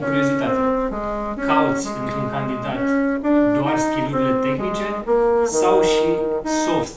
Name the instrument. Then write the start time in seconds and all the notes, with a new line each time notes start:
bassoon
0.00 C#4
0.45 C4
0.90 G#3
1.36 C#4
1.83 G#3
2.73 C#4
3.22 D4
3.64 D#4
4.11 C4
4.57 G#3
5.05 A#3
5.50 D#3
6.43 D#4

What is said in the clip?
curiozitate. Cauți într-un candidat doar skillurile tehnice sau și soft